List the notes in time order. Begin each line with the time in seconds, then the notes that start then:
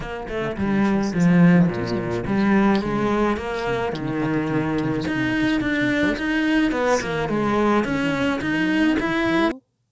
0.00 A#3
0.28 A3
0.57 G3
1.14 F3
1.68 A#2
2.26 G3
2.82 G#3
3.36 A#3
3.92 D#3
5.07 D#4
5.60 D4
6.17 D#4
6.71 B3
7.00 A#3
7.28 G#3
7.84 C#4
8.41 D#4
8.99 E4